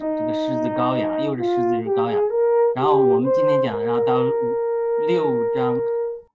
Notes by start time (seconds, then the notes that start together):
0.00 D#4
1.38 F4
1.85 G4
2.08 G#4
2.30 A#4
2.78 G4
3.23 C5
3.70 A#4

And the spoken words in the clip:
这个狮子羔羊，又是狮子又是羔羊。然后我们今天讲，然后到五六章，